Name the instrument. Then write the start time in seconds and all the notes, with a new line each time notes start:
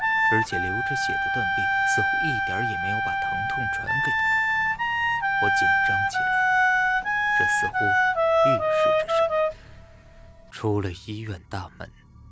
clarinet
0.00 A5
0.50 G5
3.86 A5
4.77 A#5
5.21 G5
6.12 F#5
7.03 G#5
7.72 F#5
8.15 E5
8.58 D#5
9.07 E5
9.28 D#5